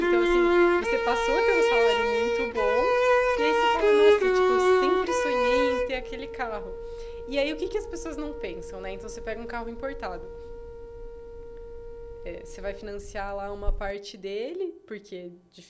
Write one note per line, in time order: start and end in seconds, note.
0.00 0.82 F4
0.82 2.51 A#4
2.55 3.36 B4
3.36 3.79 A#4
3.80 4.21 G#4
4.21 5.06 F#4
5.07 5.89 B4
5.89 12.86 A#4